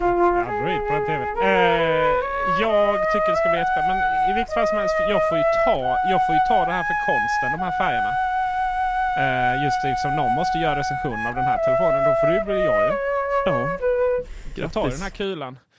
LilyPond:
\new Staff \with { instrumentName = "flute" } { \time 4/4 \tempo 4 = 135 f'4 gis'2 ais'4 | b'4 cis''4 dis''4. e''8 | fis''2 dis''2 | e''4 fis''2 gis''4~ |
gis''4 fis''2.~ | fis''1~ | fis''4 gis''8 fis''8 e''2 | dis''4 cis''2 b'4 | }